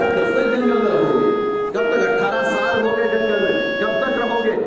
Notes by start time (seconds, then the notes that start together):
0.00 A#4
0.59 G#4
1.73 A#4
2.30 C5
2.84 C#5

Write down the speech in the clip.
کب تک جنگل میں رہو گے کب تک اٹھارہ سال ہو گئے جنگل میں؟ کب تک رہو گے